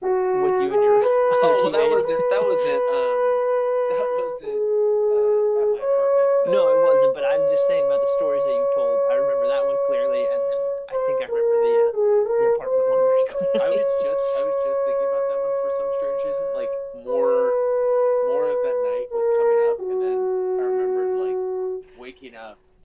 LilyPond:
\new Staff \with { instrumentName = "horn" } { \time 4/4 \tempo 4 = 88 fis'4 gis'8 b'4 ais'8 b'4~ | b'2~ b'8 gis'4.~ | gis'8 cis''4 c''4 cis''4.~ | cis''1 |
c''8 ais'4 gis'8 ais'8 c''4 cis''8~ | cis''1~ | cis''4 b'2. | ais'4 fis'2. | }